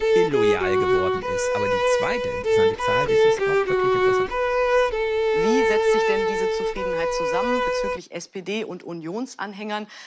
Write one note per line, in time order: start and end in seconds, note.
0.00 0.31 A4
0.31 0.60 G#4
0.60 1.21 F#4
1.21 2.43 B4
2.43 2.74 A4
2.78 3.06 B4
3.06 3.37 A4
3.38 3.66 G4
3.66 4.27 F#4
4.29 4.91 B4
4.91 6.74 A4
6.75 7.97 B4